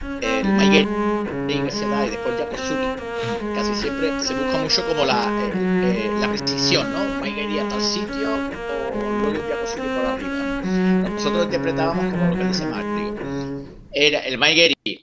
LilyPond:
\new Staff \with { instrumentName = "cello" } { \time 4/4 \tempo 4 = 141 cis'8 c'8 g4 gis4 cis4 | gis4 ais4 c'4 ais4 | gis4 cis'4 c'4 ais4 | gis4 fis4 gis4 cis4 |
cis'4 gis2 cis'4 | ais4 gis4 ais4 c'4 | cis'4 fis4 gis4 cis4 | fis8 f8 fis8 dis8 gis4 cis4 | }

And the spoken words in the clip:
el Maigeri que se da y después el Yakosuki, casi siempre se busca mucho como la, eh, eh, la precisión, ¿no? Un Maigeri a tal sitio con luego un Yakosuki por arriba, ¿no? Nosotros lo interpretábamos como lo que dice Mario. Era el Maigeri